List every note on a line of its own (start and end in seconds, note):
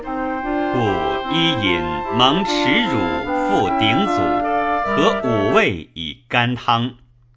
0.00 0.42 C4
0.00 0.40 D#4
0.00 2.43 C5
0.00 1.64 G5
0.42 0.82 D4
0.42 0.83 F4
0.83 1.23 E4
0.83 1.24 G4
1.23 1.61 C4
1.23 1.63 E4
1.61 2.01 F4
1.61 2.03 F4
1.61 3.24 A5
2.04 2.44 E4
2.04 2.44 G4
2.43 2.83 D4
2.43 2.80 F4
2.43 3.63 F5
2.80 3.23 C4
2.80 3.20 E4
3.21 3.62 B3
3.21 3.61 D4
3.21 4.05 G5
3.62 4.02 C#4
3.62 4.02 E4
3.62 4.43 E5
4.02 4.83 D4
4.02 4.41 F4
4.02 4.84 F5
4.41 4.81 A4
4.41 5.22 D5
4.83 5.20 G3
4.83 5.23 A#4
4.83 5.62 E5
5.20 5.60 A3
5.20 5.43 A4
5.20 5.62 C#5
5.46 5.62 G4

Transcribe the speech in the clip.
故伊尹蒙耻辱，复鼎祖，和五味以甘汤。